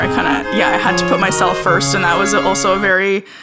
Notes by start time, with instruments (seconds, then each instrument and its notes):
0.00 double bass G#3, clarinet C4, oboe D#4, violin G#4
0.20 clarinet C#4, violin A#4
0.42 clarinet D#4, oboe G#4, violin C5
0.82 double bass F3, clarinet F4, violin C#5
1.23 double bass D#3, clarinet F#4, oboe A#4, violin D#5
1.46 oboe C5
1.64 double bass C#3, clarinet G#4, oboe C#5, violin F5
2.07 double bass C#4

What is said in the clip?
I kind of yeah I had to put myself first and that was also a very